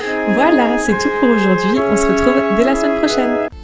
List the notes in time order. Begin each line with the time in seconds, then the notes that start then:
0.00 C4 D#4 G#4 G#5
0.88 G#3 G#4 C5
1.72 C#4 C#5 E5
2.62 E4 G#4
3.07 B3 D#4